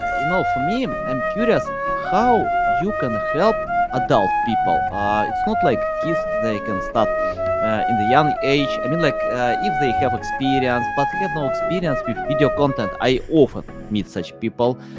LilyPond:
\new Staff \with { instrumentName = "flute" } { \time 4/4 \tempo 4 = 147 f''2 dis''2 | cis''4 fis''4 f''4 dis''4~ | dis''4 f''8 fis''8 gis''4 fis''4 | gis''4 fis''8 f''8 dis''2 |
cis''4 dis''4 e''4 fis''4~ | fis''8 e''8 dis''2 fis''4~ | fis''4 gis''8 fis''8 gis''2 | e''4 dis''8 e''16 fis''16 dis''4 cis''4 | }